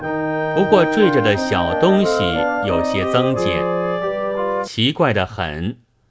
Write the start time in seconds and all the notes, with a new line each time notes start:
0.00 D#3 D#4 A#4 G5
0.67 D#4
0.99 D4 F4
1.33 C4 D#4 D#5
1.66 A#3 D4
2.00 A3 C4 F5
2.32 B3 D4 D5
2.67 C4 D#4 D#5
3.00 G4 C5
3.32 F3 G#4 D5
4.01 G3 G4 B4
4.36 F4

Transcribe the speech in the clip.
不过缀着的小东西有些增减，奇怪的很。